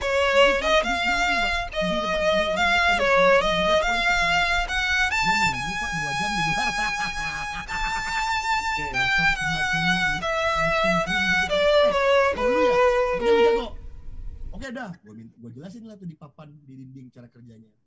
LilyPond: \new Staff \with { instrumentName = "violin" } { \time 4/4 \tempo 4 = 141 cis''4. dis''8 f''2 | dis''2 f''4 cis''4 | dis''4 f''2 fis''4 | a''4 gis''2.~ |
gis''2 a''2~ | a''4 g''4 fis''2 | e''2 fis''4 d''4 | cis''4 b'2 ais'4 | }